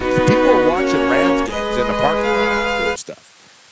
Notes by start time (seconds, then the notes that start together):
0.00 B3 D#4 F#4 B4
0.74 A#3 C#4 C#5
1.47 G#3 G#4 B4 D#5
2.22 F5